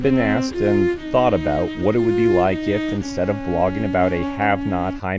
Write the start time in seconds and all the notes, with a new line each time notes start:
0.01 C4
0.52 F4
0.97 D#4
1.96 F4
2.48 D#4
3.01 C#4